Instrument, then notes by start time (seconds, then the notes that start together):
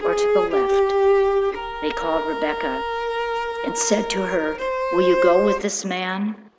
violin
0.00 G#4
0.51 G4
1.54 A#4
4.58 C5